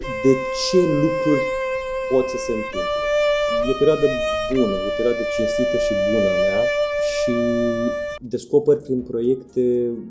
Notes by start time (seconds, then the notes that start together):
0.02 C5
2.72 D5
3.63 D#5
4.55 D5